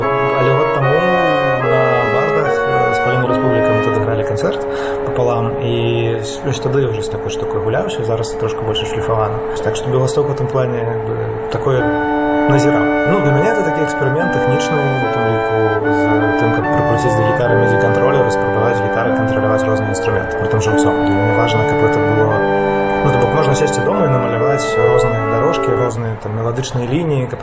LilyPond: <<
  \new Staff \with { instrumentName = "trumpet" } { \time 4/4 \tempo 4 = 74 cis''4 dis''4 e''4 fis''4 | dis''4 e''2.~ | e''1~ | e''2~ e''8 fis''4.~ |
fis''4. g''2 fis''8 | g''8 a''4 g''2~ g''8~ | g''4. fis''2 g''8~ | g''4. e''2~ e''8 | }
  \new Staff \with { instrumentName = "horn" } { \time 4/4 gis'8 ais'8 c''4 cis''2 | gis'1 | a'1~ | a'1~ |
a'4. b'4 a'4.~ | a'8 d''8 c''8 b'2 c''8~ | c''8 ais'8 a'4 b'8 a'4 b'8~ | b'2 a'4. g'8 | }
  \new Staff \with { instrumentName = "trombone" } { \time 4/4 e'4 fis'4 gis'4 fis'4 | dis'4 cis'2.~ | cis'1~ | cis'2~ cis'8 d'4.~ |
d'2~ d'8 e'4 d'8 | e'8 fis'4 d'2 e'8~ | e'4. d'2~ d'8~ | d'2~ d'8 b8 cis'4 | }
  \new Staff \with { instrumentName = "tuba" } { \time 4/4 cis'2 ais8 gis8 ais4 | c'4 cis'2. | a1~ | a2~ a8 d'4.~ |
d'8 cis'4 b4 cis'4 d'8~ | d'8 d4 g2 c'8~ | c'8 cis'4 d'4 d4 g8~ | g2 a2 | }
>>